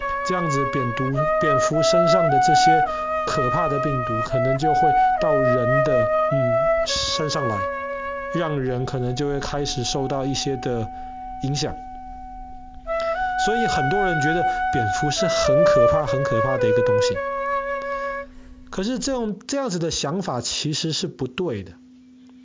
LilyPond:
\new Staff \with { instrumentName = "flute" } { \time 4/4 \tempo 4 = 105 cis''2 dis''4 e''4 | fis''4 dis''2~ dis''8 e''8 | fis''4 dis''2 e''4 | cis''2. fis''4~ |
fis''1~ | fis''2~ fis''8 e''8 fis''4~ | fis''2~ fis''8 e''8 d''4 | cis''4 b'4 cis''2 | }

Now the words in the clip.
这样子蝙毒蝙蝠身上的这些可怕的病毒，可能就会到人的嗯身上来。让人可能就会开始受到一些的影响，所以很多人觉得蝙蝠是很可怕、很可怕的一个东西。可是这种这样子的想法其实是不对的，